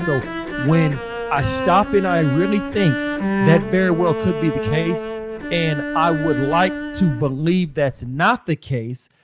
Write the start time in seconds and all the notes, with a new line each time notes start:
0.00 F4
0.25 E4
0.50 D4
0.69 C4
0.93 A#3
1.39 C4
1.83 C#4
2.75 D4
3.20 G3
3.61 A3
5.41 D4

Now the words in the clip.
So when I stop and I really think that very well could be the case, and I would like to believe that's not the case.